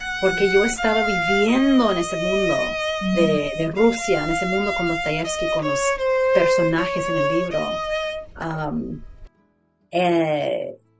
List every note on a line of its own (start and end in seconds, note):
0.00 0.75 F#5
0.77 1.47 F5
1.47 3.72 D#5
3.76 5.24 F5
5.24 5.61 D#5
5.62 5.98 C#5
5.98 6.73 C5
6.76 7.50 C#5
7.50 8.25 D#5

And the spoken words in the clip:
porque yo estaba viviendo en ese mundo de, de Rusia, en ese mundo con Dostoyevsky, con los personajes en el libro. Eh,